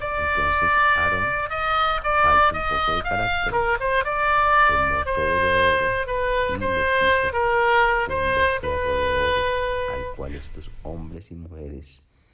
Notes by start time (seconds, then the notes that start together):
0.00 D5
1.49 D#5
2.03 D5
2.53 D#5
3.03 F5
3.52 A#4
3.80 C5
4.04 D5
5.05 C5
6.06 B4
6.60 C5
7.32 A#4
8.09 C5
8.62 B4